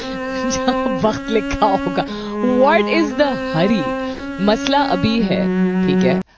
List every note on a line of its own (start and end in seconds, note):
0.00 1.03 C4
1.04 2.07 C#4
2.07 3.10 G#3
3.10 4.14 C4
4.18 5.18 C#4
5.18 6.22 F#3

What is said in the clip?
जब वक्त लिखा होगा। वट इज़ द हरी मसला अभी है, ठीक है?